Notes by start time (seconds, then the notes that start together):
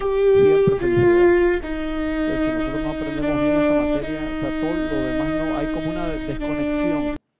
0.00 G4
0.80 F4
1.63 D#4
3.21 D4
4.02 D#4
6.39 D4